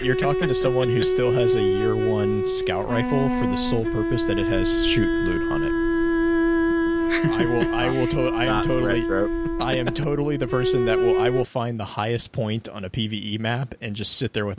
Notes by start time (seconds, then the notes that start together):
0.00 F#4
2.87 B3
3.84 E4
10.48 F#4